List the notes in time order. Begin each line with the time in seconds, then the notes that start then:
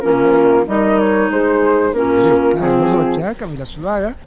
0.00 A#3 C#4 F4 A#4
0.66 G3 D#4 A#4 D#5
0.99 C#5
1.30 G#3 G#4 C5
1.92 A#3 C#4 F4 A#4
2.58 F3 C4 G#4